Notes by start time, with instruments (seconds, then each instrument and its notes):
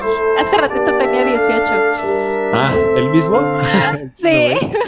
0.00 tuba A3, trombone E4, horn A4, trumpet C5
0.68 tuba A#3, trombone D4, horn G4, trumpet D5
1.03 trumpet E5
1.34 tuba A3, horn A4, trumpet F5
1.98 tuba G3, horn A#4, trumpet E5
2.63 tuba A3, trombone C4, horn A4
3.31 tuba D3, trumpet F5